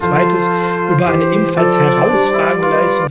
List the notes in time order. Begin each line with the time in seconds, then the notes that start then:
0.00 F3 F4 A4 C5
1.03 E3 G4 C5
1.55 F3 A4 D5
2.07 G3 D4
2.32 E4
2.59 F4 B4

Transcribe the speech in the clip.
zweites über eine ebenfalls herausragende Leistung